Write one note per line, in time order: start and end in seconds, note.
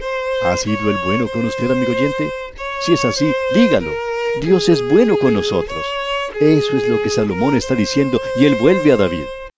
0.00 0.63 C5
0.66 1.25 C#5
1.25 2.51 C5
2.57 3.16 C#5
3.16 3.79 C5
3.79 4.42 A#4
4.45 5.67 G#4
5.67 6.30 C#5
6.33 7.28 G#4
7.29 7.60 A#4
7.60 9.49 C5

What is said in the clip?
¿Ha sido el bueno con usted, amigo oyente? Si es así, dígalo. Dios es bueno con nosotros. Eso es lo que Salomón está diciendo y él vuelve a David.